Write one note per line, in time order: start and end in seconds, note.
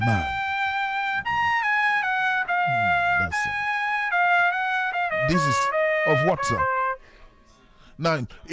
0.00 1.23 G5
1.24 1.63 A#5
1.63 2.02 G#5
2.02 2.44 F#5
2.47 3.29 F5
3.30 4.11 G#5
4.11 4.51 F5
4.51 4.92 F#5
4.92 5.10 F5
5.10 5.31 D#5
5.32 5.71 C#5
5.71 6.33 D#5
6.37 6.57 C#5
6.57 6.98 C5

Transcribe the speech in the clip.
man. Of. That's uh, this is of what, sir? Now,